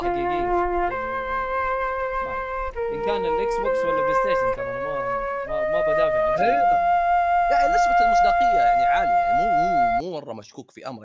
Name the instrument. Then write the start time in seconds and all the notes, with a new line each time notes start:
flute
0.00 F4
0.90 C5
2.75 A#4
3.64 C5
4.56 C#5
5.46 D#5
6.37 F5